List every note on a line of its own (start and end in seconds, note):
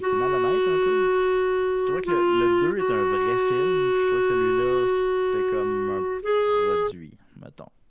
0.00 2.04 F#4
2.04 2.73 F4
2.76 6.21 F#4
6.22 6.91 G#4